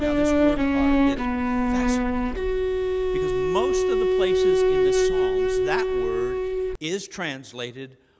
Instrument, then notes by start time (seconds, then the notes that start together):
viola
0.00 D4
0.56 C#4
1.17 B3
2.35 F#4